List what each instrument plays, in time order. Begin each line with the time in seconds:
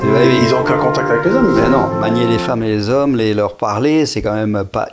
0.00 tuba C3, trombone E4, horn G4, trumpet C5
0.32 horn A4
0.61 tuba D3, trombone F4, trumpet A#4
0.96 horn G4
1.13 horn F4
1.25 tuba E3, trombone C4, horn G4
1.90 tuba F3, horn F4, trumpet A4